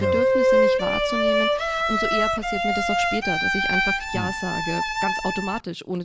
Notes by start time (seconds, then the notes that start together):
0.00 C5
0.79 D5
1.58 E5
2.42 F5
3.21 G5
4.00 A5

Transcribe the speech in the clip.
Bedürfnisse nicht wahrzunehmen, umso eher passiert mir das auch später, dass ich einfach Ja sage, ganz automatisch, ohne